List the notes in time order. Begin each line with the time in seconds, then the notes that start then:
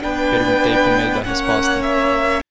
0.00 B3 D4 B4 G5
1.23 A#3 C#4 C#5 F#5
1.82 E5